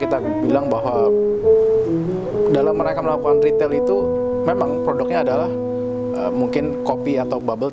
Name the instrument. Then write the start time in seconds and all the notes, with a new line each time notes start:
tuba
0.00 E4
0.23 D#4
0.47 C#4
0.92 G#3
1.42 A3
1.85 E3
2.05 F#3
2.32 G#3
2.78 C#4
3.01 B3
3.23 A3
3.70 B3